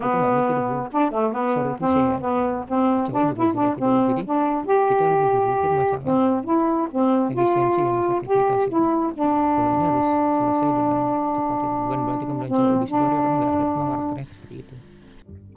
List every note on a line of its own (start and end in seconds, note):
0.00 0.89 B3
0.92 1.11 D4
1.11 1.33 A3
1.33 1.77 B3
1.79 2.21 C4
2.21 2.65 B3
2.68 3.11 C4
3.11 3.33 D4
3.36 3.53 E4
3.53 3.75 D4
3.78 4.22 C4
4.24 4.65 D4
4.65 5.98 G4
6.02 6.43 C4
6.43 6.88 E4
6.90 7.32 C4
7.32 8.21 F4
8.24 8.68 G4
8.68 9.13 E4
9.13 12.46 D4
12.46 12.88 C4
12.88 14.21 D4